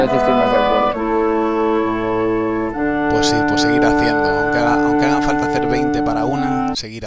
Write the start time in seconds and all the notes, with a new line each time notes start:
0.00 G#3 B3 B4 E5
0.50 D5
0.92 A3 E4 A4 C#5
1.83 A2
2.72 D3 D4 F#5
6.31 C4